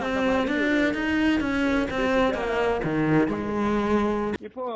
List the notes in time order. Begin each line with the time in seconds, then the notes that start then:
0.00 C4
0.47 D4
0.93 D#4
1.40 C#4
1.90 C4
2.34 A#3
2.83 D#3
3.27 G#3